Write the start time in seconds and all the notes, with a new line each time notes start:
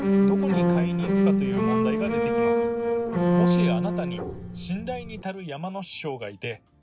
0.00 G3
0.50 F3
1.05 G3
1.57 A3
2.09 A#3
3.13 F3